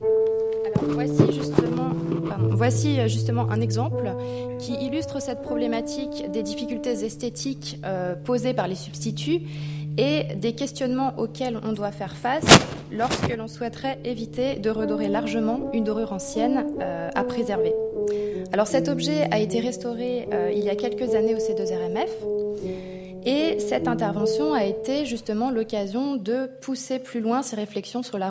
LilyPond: \new Staff \with { instrumentName = "tuba" } { \time 4/4 \tempo 4 = 77 a4 d4 e4 a,4~ | a,4 b4 cis'4 d'4~ | d'4 d2.~ | d1~ |
d2. d'4 | cis'4 d'8 cis'8 b8 a8 gis8 fis8 | e4 fis4 gis4 a4~ | a8 gis8 fis4 gis8 e8 a4 | }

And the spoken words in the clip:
Alors voici justement, voici euh, justement un exemple qui illustre cette problématique des difficultés esthétiques euh, posées par les substituts et des questionnements auxquels on doit faire face lorsque l'on souhaiterait éviter de redorer largement une dorure ancienne euh, à préserver. Alors cet objet a été restauré il y a quelques années au C2RMF et cette intervention a été justement l'occasion de pousser plus loin ces réflexions sur la